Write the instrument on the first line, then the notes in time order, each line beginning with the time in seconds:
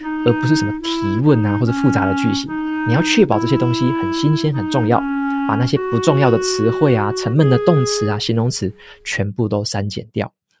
clarinet
0.00 D#4
0.80 E4
1.24 D#4
1.63 C#4
2.45 D#4
3.27 E4
4.50 D#4
4.89 C#4
5.72 F#4
7.36 G#4